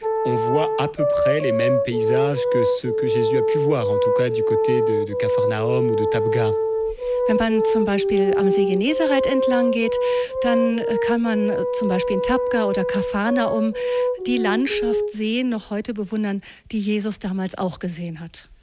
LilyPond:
\new Staff \with { instrumentName = "horn" } { \time 4/4 \tempo 4 = 127 a'2 d''4 cis''4 | a'4 b'4 a'2 | b'4 a'4.~ a'16 b'4 a'16~ | a'2~ a'8. b'4 a'16~ |
a'8. g'2 c''4~ c''16~ | c''8. b'4 c''4 ais'4 b'16~ | b'1 | cis''4 b'4 fis'4 gis'4 | }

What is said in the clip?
on voit à peu près les mêmes paysages que ceux que Jésus a pu voir, en tout cas du côté de, de Capharnaüm ou de Tabga. Wenn man zum Beispiel am See Genezareth entlang geht, dann äh, kann man äh, zum Beispiel in Tabga oder Kafanaum die Landschaft sehen, noch heute bewundern, die Jesus damals auch gesehen hat.